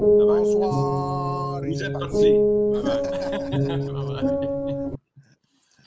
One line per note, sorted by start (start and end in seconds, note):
0.00 0.70 G#3
0.70 2.11 C#3
2.12 2.82 G#3
2.82 3.52 C#4
3.52 4.21 C#3
4.21 4.92 C#4